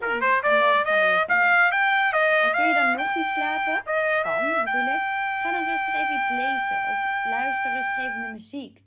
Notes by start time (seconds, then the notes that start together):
0.01 A#4
0.20 C5
0.42 D5
0.84 D#5
1.28 F5
1.71 G5
2.13 D#5
2.53 F5
2.97 G5
3.85 D#5
4.24 E5
4.66 G5